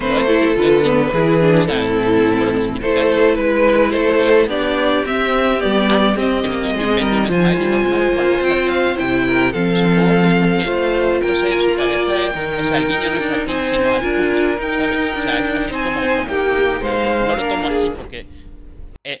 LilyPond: <<
  \new Staff \with { instrumentName = "violin" } { \time 4/4 \tempo 4 = 107 c''4 b'2 a'4~ | a'4 c''4 b'4 c''4 | d''4 e''4 d''4 dis''4~ | dis''4 gis''2 g''8 f''8 |
g''4 f''2. | g''8 gis''16 ais''16 gis''8 g''2~ g''8 | gis''2 g''2 | gis''4 g''4 f''2 | }
  \new Staff \with { instrumentName = "violin" } { \time 4/4 b'8 a'4. gis'4 e'4~ | e'4 a'4 b'4 a'4 | g'1 | gis'8 ais'8 c''2.~ |
c''8 ais'8 a'2 c''4 | ais'4 d''4 ais'2 | c''4 ais'2. | c''4 g'4 c''4 ais'8 gis'8 | }
  \new Staff \with { instrumentName = "viola" } { \time 4/4 c'8 e'8 f'8 b8 e'8 d'8 c'4~ | c'4 e'2. | d'4 c'4 b4 c'4~ | c'4 f'2. |
e'4 c'2 f'4~ | f'2 dis'2~ | dis'4 f'4 dis'2~ | dis'2. d'4 | }
  \new Staff \with { instrumentName = "cello" } { \time 4/4 a4 d4 e4 a,4~ | a,4 a4 gis4 a4 | b4 c'4 g4 c'8 ais8 | gis8 g8 f8 g8 gis8 ais8 c'4 |
c4 f2 a4 | ais2 dis4 dis'8 d'8 | c'4 d'4 dis'4 d'4 | c'4 ais4 gis4 ais4 | }
>>